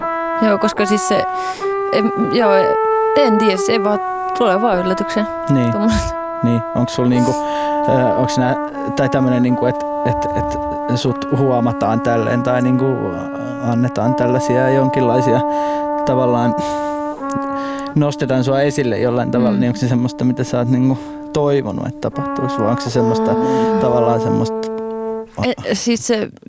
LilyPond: \new Staff \with { instrumentName = "trombone" } { \time 4/4 \tempo 4 = 76 e'4 fis'4 g'4 a'4~ | a'8 g'8 fis'4 e'2~ | e'4 d'2 cis'4 | d'2 cis'2~ |
cis'4.~ cis'16 d'2~ d'16~ | d'4.~ d'16 cis'4 d'4~ d'16~ | d'1 | cis'4 a2. | }